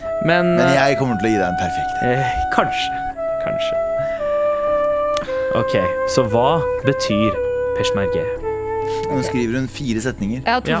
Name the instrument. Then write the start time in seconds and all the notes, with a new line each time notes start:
flute
0.00 E5
1.02 F#5
3.15 E5
4.18 D5
5.26 C5
6.28 B4
6.83 C5
7.09 D5
7.33 B4
8.41 A4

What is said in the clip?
men, Men jeg kommer til å gi deg en perfekt. Kanskje. Kanskje. OK, så hva betyr peshmerge? Nå skriver hun fire setninger. Jeg har to Ja.